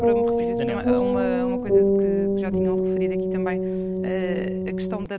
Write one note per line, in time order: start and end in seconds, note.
0.00 0.84 A#3
0.84 1.68 B3
1.68 2.51 G3
2.51 5.04 F#3